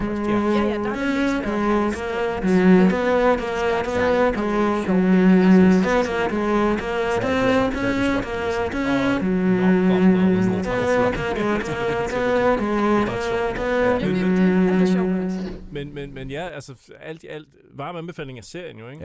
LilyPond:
\new Staff \with { instrumentName = "cello" } { \time 4/4 \tempo 4 = 124 gis2 cis'4 gis4 | ais4 fis4 b4 ais4 | b4 gis4 fis2 | b8 ais8 gis4 ais4 c'4 |
cis'4 ais4 cis'4 fis4~ | fis2 b4 ais8 gis8 | ais4 b4 gis4 ais4 | b4 fis2. | }